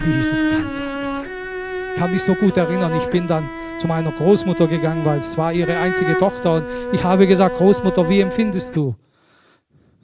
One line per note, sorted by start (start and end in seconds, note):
0.00 0.61 D#4
0.61 1.23 C#4
1.24 2.49 F#4
2.49 3.11 B3
3.16 5.61 E4
5.61 6.23 F#4
6.23 8.73 B3